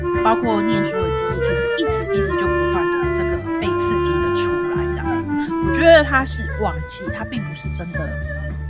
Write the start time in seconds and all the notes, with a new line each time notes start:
0.00 F4
0.44 E4
0.89 A4
1.36 A#4
1.80 A4
2.05 G4
2.27 F4
3.42 E4
3.62 F4
5.00 E4
5.24 D4
5.45 E4